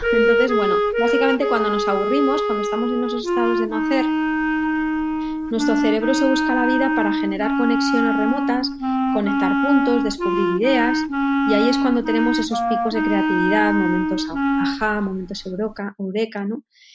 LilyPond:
\new Staff \with { instrumentName = "clarinet" } { \time 4/4 \tempo 4 = 130 ais'4 gis'4 ais'4 gis'4~ | gis'2. f'4 | dis'1 | d'4 dis'2. |
cis'2. c'4 | cis'2 f'4 dis'4 | cis'2 dis'4 ais4 | dis'2. cis'4 | }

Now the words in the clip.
Entonces, bueno, básicamente cuando nos aburrimos, cuando estamos en esos estados de no hacer, nuestro cerebro se busca la vida para generar conexiones remotas, conectar puntos, descubrir ideas, y ahí es cuando tenemos esos picos de creatividad, momentos ajá, momentos eureka, eureka ¿no?